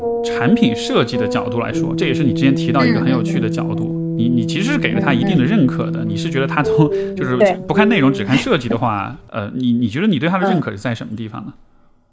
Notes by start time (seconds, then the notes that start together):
0.00 A#3
1.12 B3
1.71 E3
6.62 A3
6.88 G3
7.15 F#3
7.72 G3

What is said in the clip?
产品设计的角度来说，这也是你之前提到一个很有趣的角度。你你其实是给了他一定的认可的。你是觉得他从就是不看内容只看设计的话， 呃，你你觉得你对他的认可是在什么地方呢？